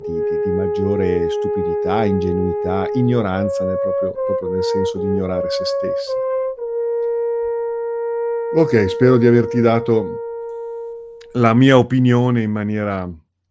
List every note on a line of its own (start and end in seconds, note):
0.00 3.30 G#4
3.31 4.14 C#5
4.14 4.42 C5
4.42 4.95 A#4
4.95 5.22 G#4
5.24 6.06 C#5
6.06 6.57 C5
6.57 11.53 A#4